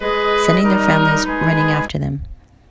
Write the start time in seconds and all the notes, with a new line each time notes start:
0.00 G#3 G#4 B4 D#5
0.61 G3 D#4 A#4
1.24 G#3 G#4 B4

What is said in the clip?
sending their families running after them.